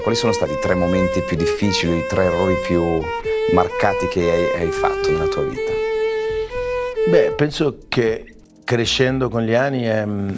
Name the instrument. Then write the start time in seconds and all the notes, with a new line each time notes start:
violin
0.00 A#4
0.45 C5
1.35 G#4
1.61 A#4
1.84 C5
3.00 A#4
3.23 A4
3.69 B4
4.20 C5
4.60 G4
5.55 A4
6.50 B4
6.94 A4